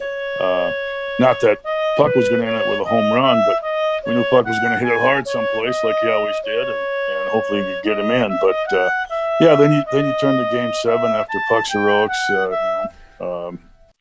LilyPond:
\new Staff \with { instrumentName = "clarinet" } { \time 4/4 \tempo 4 = 149 cis''1 | dis''4 b'4 cis''4 dis''4 | e''4 dis''4 cis''4 fis''4 | gis''4 cis''4 dis''2 |
cis''2.~ cis''8 dis''8~ | dis''8 e''8 dis''8 fis''4 e''4.~ | e''8 dis''2~ dis''8 e''4 | a''4 g''4 fis''4 e''4 | }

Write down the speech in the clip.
Uh, not that puck was going to end up with a home run but we knew puck was going to hit it hard someplace like he always did and and hopefully we could get him in. But uh, yeah then you then you turn to game seven after puck's heroics uh, you know um,